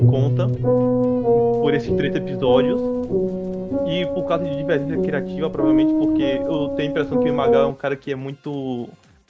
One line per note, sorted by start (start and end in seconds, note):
0.00 0.62 B2
0.64 1.23 B3
1.23 1.85 A#3
1.88 2.46 F#3
2.46 3.08 B3
3.10 3.71 F#3
3.71 4.94 C#4
4.94 5.56 F#3
5.58 6.19 D#4
6.19 7.12 C#4
7.12 7.43 B3
7.43 7.70 A#3